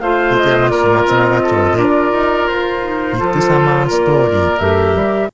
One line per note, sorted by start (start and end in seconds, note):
0.00 0.70 A3
0.00 2.82 F4
0.00 0.70 C5
0.00 0.35 F5
0.36 0.69 D#5
0.69 1.05 A#3
0.69 1.41 A#4
0.69 1.04 D5
1.06 1.76 C4
1.06 1.77 D#5
1.42 1.77 A4
1.77 2.12 D4
1.77 3.18 A#4
1.77 2.47 D5
2.12 2.47 D#4
2.47 3.19 F4
2.47 3.88 C5
2.82 3.17 D#4
3.17 3.90 F3
3.17 4.58 F4
3.17 3.87 A4
3.87 4.59 A#3
3.87 5.28 A#4
3.87 4.58 D5
4.58 4.94 A3
4.58 5.29 G4
4.58 5.29 E5
4.94 5.29 G3